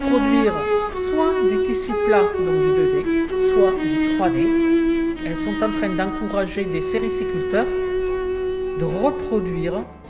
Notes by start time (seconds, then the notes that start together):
0.00 C#4
0.45 G#4
0.93 F#4
1.89 G#4
2.33 F#4
3.04 E4
3.29 F#4
3.76 D#4
4.22 E4
5.15 D#4
6.55 F#4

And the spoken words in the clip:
produire soit du tissu plat, donc du 2D, soit du 3D. Elles sont en train d'encourager des sériciculteurs de reproduire